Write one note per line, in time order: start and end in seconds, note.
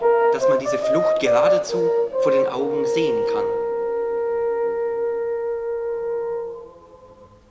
0.01 0.39 A#4
0.39 0.60 C5
0.64 0.81 D5
0.81 1.23 D#5
1.24 1.66 D5
1.69 2.11 A#4
2.11 2.53 C5
2.55 6.72 A#4